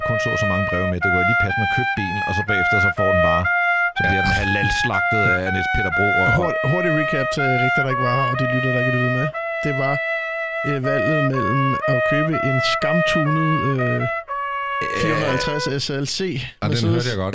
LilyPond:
\new Staff \with { instrumentName = "trumpet" } { \time 4/4 \tempo 4 = 122 dis''2 f''4 g''4 | gis''4 f''4 dis''4 f''4 | g''4 gis''4 f''4 fis''4 | f''4 dis''2 f''4 |
cis''4 dis''2 e''4~ | e''2 dis''4 cis''4 | dis''4 e''4 dis''4 cis''4 | dis''8 e''8 cis''2 b'4 | }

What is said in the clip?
kun så så mange breve med. Det går lige passe med at købe bilen, og så bagefter så får den bare, så bliver Ja. den halalslagtet af Niels Peter Bro. Og, Hurt, hurtig recap til Rigtig, der ikke var her, og de lytter, der ikke lyttede med. Det var øh, valget mellem at købe en skamtunet øh, 450 SLC. Og den hørte jeg godt.